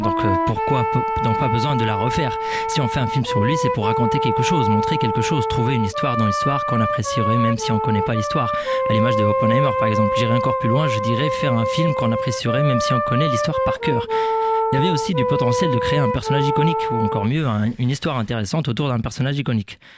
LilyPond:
\new Staff \with { instrumentName = "saxophone" } { \time 4/4 \tempo 4 = 111 e'4 a'2.~ | a'2 b'4 a'4~ | a'2. d''4~ | d''4 cis''4 a'4 d''4 |
c''1~ | c''2. d''4~ | d''4 c''8 ais'8 a'2 | b'2 a'2 | }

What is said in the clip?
Donc euh, pourquoi donc pas besoin de la refaire? Si on fait un film sur lui, c'est pour raconter quelque chose, montrer quelque chose, trouver une histoire dans l'histoire qu'on apprécierait même si on connaît pas l'histoire. À l'image de Oppenheimer par exemple, j'irai encore plus loin, je dirais faire un film qu'on apprécierait même si on connaît l'histoire par cœur il y avait aussi du potentiel de créer un personnage iconique, ou encore mieux, une histoire intéressante autour d'un personnage iconique.